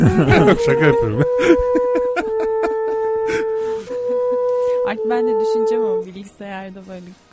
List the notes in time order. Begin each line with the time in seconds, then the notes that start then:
0.02 F#4
0.26 G#4
0.56 A#4
1.12 B4
2.19 A4
3.86 B4
4.94 A4